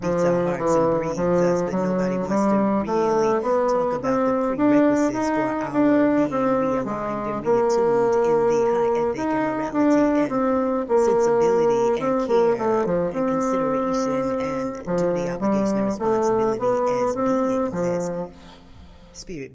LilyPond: \new Staff \with { instrumentName = "bassoon" } { \time 4/4 \tempo 4 = 105 f4 e4 f4 fis4 | g4 a4 b4 c'4 | d'4 dis'4 d'4 c'4 | gis4 ais2. |
dis'4 d'4 c'4 ais4~ | ais4 c'8 ais8 a8 f8 c'4~ | c'2 f4 g4 | a4 b4 c'4 f4 | }